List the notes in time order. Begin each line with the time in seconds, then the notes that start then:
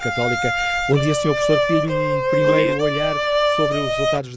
0.00 F5
0.94 D5
1.88 C5
2.79 D5
3.70 D#5